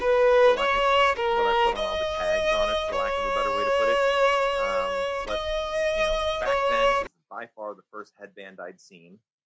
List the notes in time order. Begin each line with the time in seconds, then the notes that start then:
0.00 B4
0.56 C#5
1.16 A#4
1.75 D#5
2.91 C#5
5.28 D#5
6.45 C#5